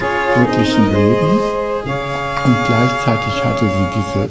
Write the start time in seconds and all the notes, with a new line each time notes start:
0.00 C#4 F4 G#4 C#5
0.45 C4 D#4 D#5
0.69 A#4
0.91 G#3 G#4 C5
1.85 C#3 C#5 F5
3.32 C#4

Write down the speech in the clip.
wirklichen Leben und gleichzeitig hatte sie diese